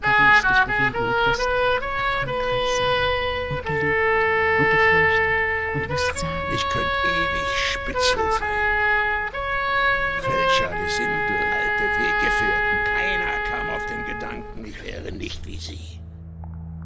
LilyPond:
\new Staff \with { instrumentName = "oboe" } { \time 4/4 \tempo 4 = 132 gis'4 fis'8 gis'8 ais'4 b'4 | cis''4 b'2. | a'1~ | a'4 b'8 cis''2~ cis''8~ |
cis''4. b'8 a'8 gis'4.~ | gis'8 cis''2 c''4 gis'8~ | gis'1~ | gis'1 | }